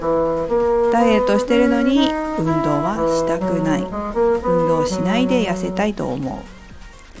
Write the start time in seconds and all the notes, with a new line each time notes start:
0.00 E3
0.48 A#3
0.96 B3
1.46 C#4
1.94 D#4
2.44 E4
2.94 E3
3.39 F#3
3.91 G#3
4.13 A#3
4.42 B3
4.89 F#3